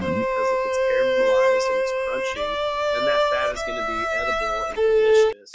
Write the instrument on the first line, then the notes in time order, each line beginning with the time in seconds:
violin
0.00 C5
2.36 D5
3.56 E5
4.76 A4